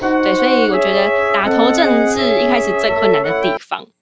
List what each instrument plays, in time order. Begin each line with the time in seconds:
0.00 tuba D#4, trombone F#4, horn C5, trumpet F#5
0.70 tuba C#4, trombone G#4, horn C#5, trumpet E5
1.43 tuba C4, trombone A4, horn D#5, trumpet F#5
1.80 trombone G#4
2.16 tuba C#4, horn C#5, trumpet E5
2.88 tuba A3, trombone A4
3.24 trombone E4, trumpet F#5
3.42 trumpet G5